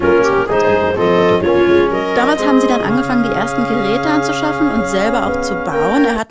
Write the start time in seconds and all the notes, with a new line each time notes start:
0.00 A#3 C#4 F4 A#4
0.22 G4
0.46 G#3 D#4 G#4 C5
0.95 F3 C4 A4 D#5
1.41 A#3 C#4 F4 C#5
1.68 G#3
1.90 F#3 A#4 D#5
2.35 G#3 C4 G#4
2.84 C#3 C#4 F5
4.76 C#4
5.26 B3
5.69 A#3 A#4 G5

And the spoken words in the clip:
wieder das an ganz andere Leute Leute weitergegeben hat. Damals haben Sie dann angefangen, die ersten Geräte anzuschaffen und selber auch zu bauen. Er hat